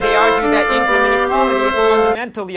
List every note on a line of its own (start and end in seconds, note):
0.00 0.18 F4
0.00 0.86 A4
0.00 0.41 C5
0.00 1.30 F5
0.18 0.40 E4
0.42 0.63 D4
0.42 1.28 D5
0.68 0.86 C4
0.86 1.29 B3
0.86 1.72 G4
1.28 1.73 C4
1.28 2.15 C5
1.28 1.95 E5
1.72 2.15 A3
1.72 2.15 A4
1.95 2.15 F5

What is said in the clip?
they argue that income inequality is fundamentally